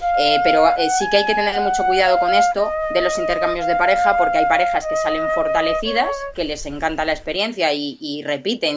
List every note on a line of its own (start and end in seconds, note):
0.00 0.76 F5
0.76 0.99 F#5
0.99 1.50 G#5
1.51 2.02 F#5
2.03 2.54 F5
2.55 3.56 D#5
3.58 4.81 F5
4.81 5.83 D#5
5.84 6.34 C#5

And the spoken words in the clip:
Eh, pero eh, sí que hay que tener mucho cuidado con esto de los intercambios de pareja, porque hay parejas que salen fortalecidas, que les encanta la experiencia y, repiten